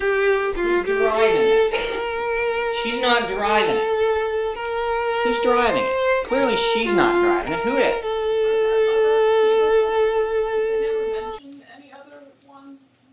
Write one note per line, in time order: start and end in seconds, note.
0.00 0.53 G4
0.56 0.84 F4
0.85 1.14 G4
1.15 1.71 A4
1.71 3.42 A#4
3.43 4.55 A4
4.55 5.68 A#4
5.68 6.25 C5
6.29 6.85 A#4
6.85 7.42 F4
7.45 8.02 A#4
8.02 11.39 A4